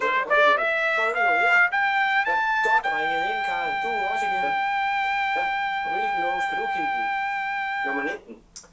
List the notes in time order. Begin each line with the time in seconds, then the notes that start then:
0.00 C5
0.29 D5
0.57 E5
1.14 F5
1.71 G5
2.25 A5
2.83 G5